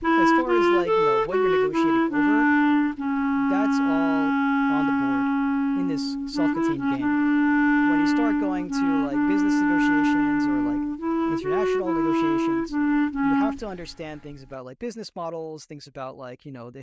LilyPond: \new Staff \with { instrumentName = "clarinet" } { \time 4/4 \tempo 4 = 142 e'4 f'4 a'4 fis'4 | e'4 d'2 cis'4~ | cis'1~ | cis'2. d'8 e'8 |
cis'8 d'2.~ d'8~ | d'8 cis'4 d'2~ d'8~ | d'2 e'4 fis'4 | e'2 d'4 cis'4 | }